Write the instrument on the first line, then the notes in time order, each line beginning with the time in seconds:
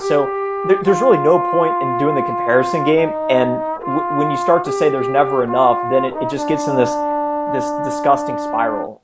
trombone
0.00 G4
0.84 F4
2.95 D#4
3.81 F4
4.65 G4
5.47 F4
6.13 D#4
6.35 D4